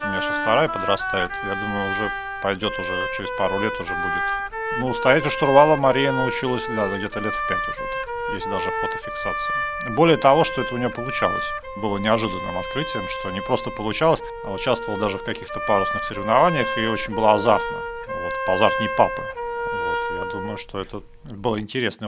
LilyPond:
\new Staff \with { instrumentName = "oboe" } { \time 4/4 \tempo 4 = 93 d'4 e'8 fis'8 g'2 | c''4 b'4 g'4 a'8 ais'8 | c''4 ais'4 a'4 d''4 | c''8 ais'8 a'4 d''4. c''8~ |
c''4 d''4 c''2~ | c''2 ais'2 | d''4 c''4. ais'4. | c''2 ais'2 | }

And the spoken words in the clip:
у меня сейчас вторая подрастает. Я думаю, уже пойдет уже через пару лет уже будет. Ну, стоять у штурвала Мария научилась да, где-то лет в пять уже. Так. Есть даже фотофиксация. Более того, что это у нее получалось. Было неожиданным открытием, что не просто получалось, а участвовал даже в каких-то парусных соревнованиях и очень было азартно. Вот, азартней папы. Вот, я думаю, что это был интересный